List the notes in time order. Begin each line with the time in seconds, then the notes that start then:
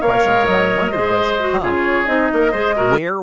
0.00 A#3 A#4 C#5 F5
0.24 G#3
0.45 F#3 D#5
0.91 G#3 G#4 C5
1.39 F#4
1.61 C#3 F4 G#4 C#5
2.05 C4 D#4 D#5
2.32 A#3 A#4
2.51 G#3 G#4 C5
2.75 F#4 A#4